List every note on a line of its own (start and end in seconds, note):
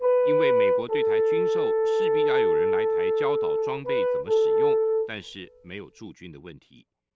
0.00 0.85 B4
0.88 3.84 A4
3.84 4.27 B4
4.27 5.12 A4